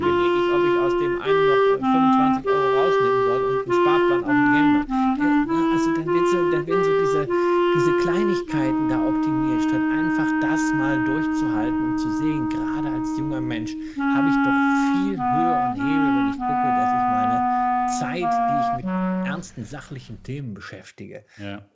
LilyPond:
\new Staff \with { instrumentName = "clarinet" } { \time 4/4 \tempo 4 = 99 f'2 g'4 c'4 | g'2 f'4 d'4 | c'8 d'8 e'4 f'4 g'4 | f'2 dis'2~ |
dis'1~ | dis'2. cis'4~ | cis'4 b4 cis'4 b4~ | b2 ais4 fis4 | }